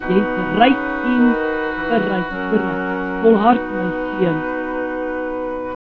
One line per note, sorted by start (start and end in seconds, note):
0.00 0.58 B2
0.00 2.29 D#4
0.00 5.75 F#4
0.00 2.31 B4
0.58 1.16 C#3
1.16 1.73 D#3
1.75 2.29 E3
2.29 3.45 F#3
2.29 3.44 C#4
2.29 3.47 A#4
3.46 5.75 B2
3.46 5.75 D#4
3.46 5.75 B4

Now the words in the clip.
Jy's ryk en verryk, verryk. Volhard my seun.